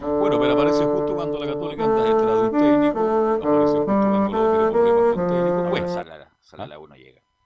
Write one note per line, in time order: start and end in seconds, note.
0.00 1.73 D3
1.77 2.51 A3
2.51 2.93 D4
2.93 3.37 A3
3.42 3.86 D3
3.86 4.29 G3
4.31 4.71 A3
4.71 5.14 A#3
5.14 6.02 F3